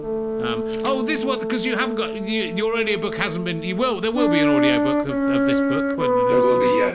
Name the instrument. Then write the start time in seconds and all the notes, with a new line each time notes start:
bassoon
0.00 A3
4.14 D4
5.07 C#4
5.97 B3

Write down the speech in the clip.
Um, oh, this one because you haven't got you, your audiobook hasn't been. You will. There will be an audiobook of, of this book, won't there? There There's will be, yeah.